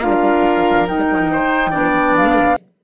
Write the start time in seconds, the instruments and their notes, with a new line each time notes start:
0.00 bassoon D4, clarinet F4, oboe A#4, flute F5
0.86 clarinet D#4, bassoon D#4, flute G5
1.31 oboe C5
1.70 bassoon B3, clarinet D4, oboe D5
2.16 flute F5